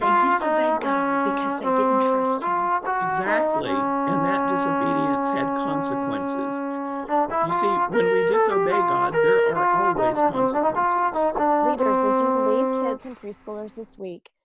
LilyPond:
\new Staff \with { instrumentName = "trombone" } { \time 4/4 \tempo 4 = 148 f'4 dis'4 cis'2 | c'2 f'4 fis'4 | dis'4 cis'2.~ | cis'1~ |
cis'4. d'8 e'8 f'4 ais'8~ | ais'8 a'8 g'8 f'4 ais'4 f'8~ | f'8 dis'8 d'8 c'8 d'16 dis'16 f'4 dis'8 | d'4 c'2. | }